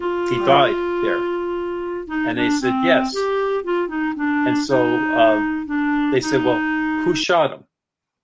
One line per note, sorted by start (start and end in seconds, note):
0.00 2.07 F4
2.07 2.33 D#4
2.34 2.60 D4
2.60 3.12 C4
3.12 3.63 G4
3.63 3.88 F4
3.88 4.14 D#4
4.15 4.66 D4
4.66 5.66 D#4
5.66 6.17 D4
6.20 7.23 D#4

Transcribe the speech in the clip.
He Oh. died there. And they said, yes. And so um, they said, well, who shot him?